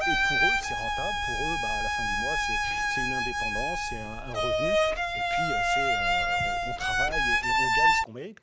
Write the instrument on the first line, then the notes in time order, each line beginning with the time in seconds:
violin
0.00 G5
0.63 G#5
4.34 D#5
4.96 F5
6.79 F#5
7.12 G#5
7.42 A5